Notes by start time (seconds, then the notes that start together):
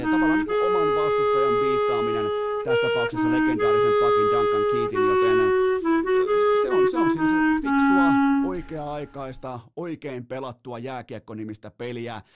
0.00 D#4
0.45 G#4
2.65 A#4
3.12 D#4
3.56 G#4
4.92 F#4
5.80 E4
6.03 F#4
6.24 G#4
6.67 F#4
6.92 E4
7.14 D#4
7.61 C#4